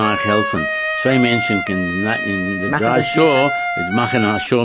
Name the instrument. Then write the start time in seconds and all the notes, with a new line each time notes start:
trumpet
0.01 C#5
0.55 D#5
1.10 F5
1.66 D#5
2.81 F5
3.90 F#5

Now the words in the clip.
euch helfen. Zwei Menschen können in, Machen drei Show, wir machen eine Show